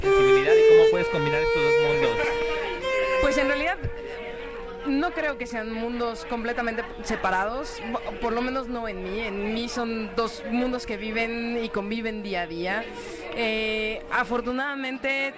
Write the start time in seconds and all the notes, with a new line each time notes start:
0.03 G4
0.46 A4
0.92 A#4
2.81 C5
3.73 A#4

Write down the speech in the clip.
sensibilidad y cómo puedes combinar estos dos mundos? Pues en realidad no creo que sean mundos completamente separados, por lo menos no en mí. En mí son dos mundos que viven y conviven día a día. Eh, afortunadamente